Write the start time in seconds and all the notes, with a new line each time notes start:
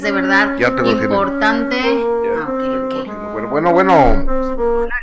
0.00 C#4
0.60 C4
1.18 C#4
1.82 A#3
2.44 C4
3.05 G#3
3.63 C#4
4.26 C4
4.56 A#3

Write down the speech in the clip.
de verdad importante. Ah, Bueno, bueno, bueno. Hola,